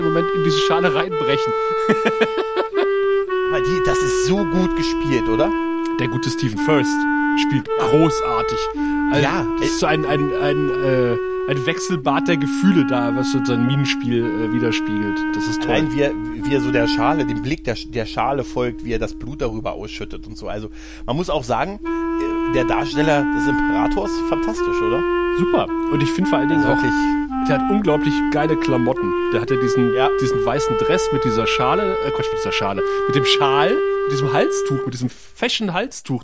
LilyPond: \new Staff \with { instrumentName = "clarinet" } { \time 4/4 \tempo 4 = 55 g'4 a'4. g'8 fis'4 | e'2 d'4 a'4 | d'8 e'8 fis'2 cis'4~ | cis'4 dis'2 d'4 |
dis'1 | e'4 d'4 e'8 f'4 e'8 | d'4 c'8 d'8 e'8 f'8 g'4 | a'2 g'2 | }